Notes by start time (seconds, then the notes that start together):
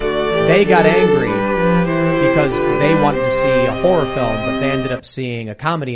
0.00 D3 A3 F#4 D5
0.30 E3 G4
0.61 F#3 D4 A4
1.26 G3 G4 B4
1.56 F3
1.85 E3 E4 C5
2.20 C3
2.49 D3 F4 B4
2.80 G3 D4
3.12 C3 C4 C5
3.72 D#5